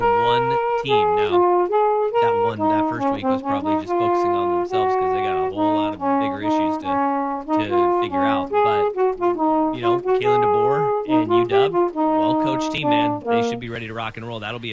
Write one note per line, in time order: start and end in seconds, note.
0.00 0.85 A#4
0.86 1.28 G#4
1.28 1.68 F4
1.68 2.11 G#4
2.11 2.53 A#4
2.56 2.96 D#4
2.96 3.17 C#4
3.20 3.40 C4
3.40 3.61 C#4
3.61 3.82 D#4
3.84 4.67 F4
4.67 5.52 F#4
5.52 5.95 D#4
5.97 6.39 C#4
6.39 6.80 D#4
6.80 7.44 C#4
7.45 7.67 D#4
7.67 8.07 F4
8.07 8.50 C#4
8.50 8.93 G#4
8.93 9.14 F#4
9.17 9.35 F4
9.35 9.77 D#4
9.79 10.01 F4
10.02 10.21 F#4
10.21 11.05 G#4
11.05 11.26 D#4
11.26 11.47 F4
11.48 11.69 G4
11.69 11.90 F4
11.92 12.77 D#4
12.79 13.22 D4
13.22 13.64 A#3